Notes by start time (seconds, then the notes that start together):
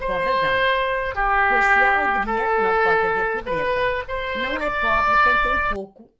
0.00 C5
1.15 G4
2.26 A4
3.46 B4
4.08 C5
4.59 D5